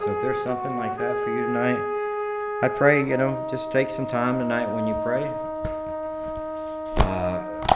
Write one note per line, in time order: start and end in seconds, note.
0.00 0.47 G#4
0.47 0.97 F#4
0.97 3.04 G#4
3.07 7.71 D#4